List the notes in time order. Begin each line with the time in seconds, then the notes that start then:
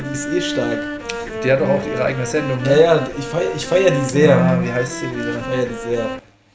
0.00 D4
1.00 A#3
1.29 A3
1.58 G3
1.81 A3
2.09 A#3
2.35 C4
2.59 D4
2.85 C4
3.11 A#3
3.64 C4
4.12 F3
4.65 F4
4.89 E4
5.14 D4
5.39 C4
5.68 A#3
5.94 C4